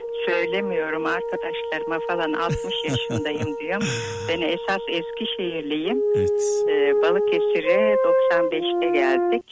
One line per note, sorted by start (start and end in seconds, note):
0.00 5.82 A#4
5.84 7.63 G#4
7.63 8.51 C5
8.51 9.40 F4